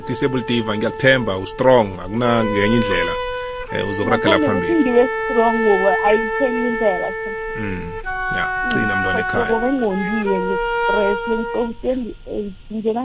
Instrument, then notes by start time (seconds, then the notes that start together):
oboe
0.00 A4
2.20 B4
3.68 A4
8.03 F#4
9.89 G#4
10.25 A#4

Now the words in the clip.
disable diva ngiyakuthemba ustrong akuna ngenye indlela. Eh uzokuragela phambili. ngibe strong bobo ayikhenye indlela so. Mm ya cina mntwana ekhaya. ngoba ngingondile nge-stress bengiqokutendi-eight njena